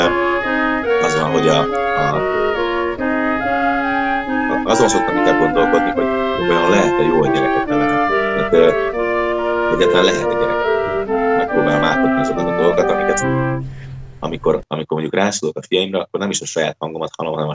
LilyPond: <<
  \new Staff \with { instrumentName = "flute" } { \time 4/4 \tempo 4 = 141 cis''4 dis''4 fis''2 | f''4 dis''4 cis''4 dis''4 | f''4 g''4 gis''4 g''4 | f''2 e''4 a''4~ |
a''4 g''4 f''4 e''4~ | e''4 d''2 c''4 | d''4 e''4 f''4 d''4 | e''4 d''2 c''4 | }
  \new Staff \with { instrumentName = "oboe" } { \time 4/4 gis'2 cis''4 dis''4 | cis''4 ais'2 gis'4~ | gis'2. ais'8 a'8~ | a'4 g'4 c''2~ |
c''4 cis''4 d''2 | cis''4 d''4 ais'4 c''4 | ais'2 a'4 g'4~ | g'4 a'4 g'2 | }
  \new Staff \with { instrumentName = "clarinet" } { \time 4/4 f'4 dis'4 ais'4 gis'4~ | gis'4 fis'4 f'4 dis'4 | cis'2 dis'4 e'4 | f'4 d'4 g'4 f'4~ |
f'4 g'4 a'4 ais'4 | a'8 g'8 f'2.~ | f'4 g'4 c'4 d'4 | c'4. b16 a16 b4 e'4 | }
  \new Staff \with { instrumentName = "tuba" } { \time 4/4 cis'4 c'4 ais4 c'4 | cis'4 fis8 gis8 ais4 c'4 | cis'2 c'4 cis'4 | d'4 b4 c'4 f4 |
f'4 e'4 d'4 g4 | a4 ais2 a4 | ais4 a8 g8 a4 b4 | c'4 f4 g4 c4 | }
>>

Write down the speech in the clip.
az van, hogy a, a azon szoktam inkább gondolkodni, hogy olyan lehet-e a gyereket nevelni. Tehát egyáltalán lehet egy gyereket. Megpróbálom átadni azokat a dolgokat, amiket amikor, amikor mondjuk rászólok a fiaimra, akkor nem is a saját hangomat hallom, hanem a